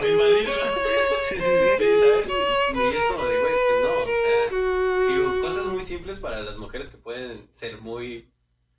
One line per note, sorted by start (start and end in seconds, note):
0.00 0.45 G#4
0.45 1.35 C#5
1.39 1.79 C5
1.79 2.24 G#4
2.28 2.73 C#5
2.74 2.92 B4
2.92 3.15 A#4
3.18 4.05 B4
4.05 4.50 A#4
4.50 5.86 F#4